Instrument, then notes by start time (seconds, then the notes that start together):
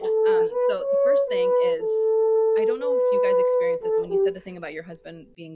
horn
0.00 A4
0.50 B4
0.78 C#5
1.27 B4
1.79 A4
2.79 B4
3.81 A4
4.09 G4